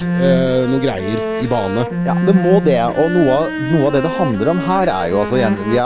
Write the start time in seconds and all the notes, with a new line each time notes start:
0.00 F3
0.49 A#3
0.98 A3
1.45 A#3
1.90 F3
2.94 D4
3.40 D#4
3.87 C4
4.34 C#4
4.85 A#3
5.09 G#3
5.33 G3
5.57 G#3